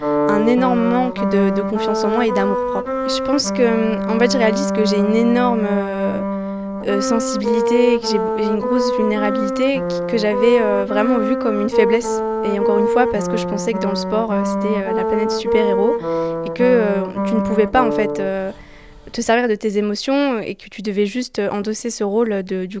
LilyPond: \new Staff \with { instrumentName = "bassoon" } { \time 4/4 \tempo 4 = 105 d4 fis4 g4 a4 | b4 c'4 g2~ | g1 | c'4 ais4 a4 b4 |
c'4 f4 b4 c'4~ | c'8 ais8 a4 ais4 f4 | fis4 g4 a4 ais4 | e4 fis4 g4 d4 | }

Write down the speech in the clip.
un énorme manque de, de, confiance en moi et d'amour propre. Je pense que, en fait, je réalise que j'ai une énorme sensibilité, que j'ai une grosse vulnérabilité que j'avais vraiment vue comme une faiblesse et encore une fois, parce que je pensais que dans le sport, euh, c'était euh, la planète super-héros et que euh, tu ne pouvais pas en fait te servir de tes émotions et que tu devais juste endosser ce rôle de, du